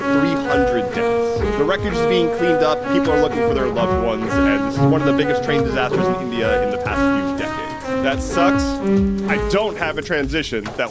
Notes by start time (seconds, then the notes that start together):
0.00 C#4
0.44 B3
0.93 A#3
1.43 G#3
1.91 A#3
2.37 B3
2.84 C#4
3.07 B3
3.33 A#3
3.54 G#3
3.78 F#3
4.28 C#4
4.76 C#3
4.98 C#4
5.22 B3
5.45 A#3
5.68 G#3
5.96 F#3
6.42 B3
6.91 C#4
7.38 D#4
7.82 C4
8.32 C#4
8.80 G3
9.29 G#3